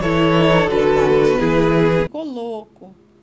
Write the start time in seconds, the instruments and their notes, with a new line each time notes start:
0.00 cello E3, viola E4, violin A4 C#5
0.67 cello D3, viola F#4, violin B4
1.39 cello E3, viola E4, violin G#4